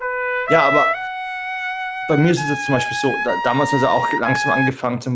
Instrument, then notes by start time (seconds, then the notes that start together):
trumpet
0.00 B4
0.47 E5
0.93 F#5
2.35 G#5
3.27 A#5
4.23 G#5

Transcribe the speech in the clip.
Ja, aber bei mir ist es jetzt zum Beispiel so, da, damals also auch langsam angefangen, zum